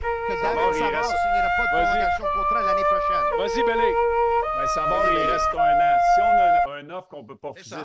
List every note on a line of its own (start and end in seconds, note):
0.02 1.08 A#4
1.08 2.19 F5
2.22 3.31 D5
3.31 4.42 A#4
4.42 5.53 D#5
5.56 6.66 F5